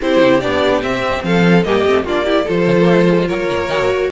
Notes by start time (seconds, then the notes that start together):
0.01 C4 E4 G4 C5
0.40 B3 D4 D5
0.82 C4 E5
1.23 F3 A4 F5
1.63 G3 A#3 G4 D#5
1.85 A3 C4
2.04 A#3 D4 F4 D5
2.24 E4 G4
2.44 F3 F4 A4 C5
3.27 A#3 A#4 C#5
3.71 F#4